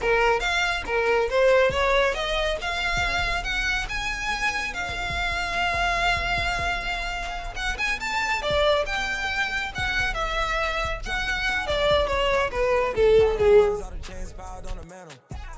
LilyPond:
\new Staff \with { instrumentName = "violin" } { \time 4/4 \tempo 4 = 139 ais'4 f''4 ais'4 c''4 | cis''4 dis''4 f''2 | fis''4 gis''2 f''4~ | f''1~ |
f''4. fis''8 gis''8 a''4 d''8~ | d''8 g''2 fis''4 e''8~ | e''4. fis''4. d''4 | cis''4 b'4 a'4 gis'4 | }